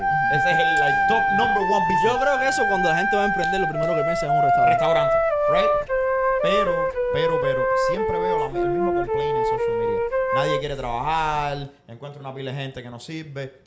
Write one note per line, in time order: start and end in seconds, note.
0.00 1.59 G5
1.59 2.12 A5
2.13 3.72 G5
3.73 4.26 E5
4.26 4.77 F5
4.77 5.30 E5
5.30 5.83 D5
5.88 6.39 C5
6.39 6.65 D5
6.65 6.92 C5
6.94 7.42 B4
7.42 7.95 C5
7.95 8.48 A4
8.51 9.04 F4
9.07 9.57 A4
9.57 10.10 A#4
10.10 10.63 C5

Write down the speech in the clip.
Sí. Ese es el like, top number one business. Yo creo que eso cuando la gente va a emprender, lo primero que piensa es un restaurante. Restaurante, right? Pero, pero, pero, siempre veo la- el mismo complaint en social media. Nadie quiere trabajar, encuentro una pila de gente que no sirve.